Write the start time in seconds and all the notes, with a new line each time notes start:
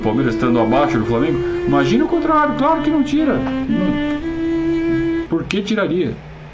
0.00 E4
1.03 F4
2.10 D4
3.17 C4
3.68 D4
4.21 E4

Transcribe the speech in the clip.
Palmeiras estando abaixo do Flamengo, imagina o contrário, claro que não tira. Não. Por que tiraria?